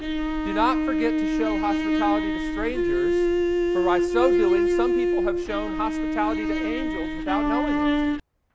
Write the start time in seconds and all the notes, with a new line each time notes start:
0.00 D#4
2.73 F4
5.47 D#4
7.26 D4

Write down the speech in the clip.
Do not forget to show hospitality to strangers, for by so doing, some people have shown hospitality to angels without knowing it.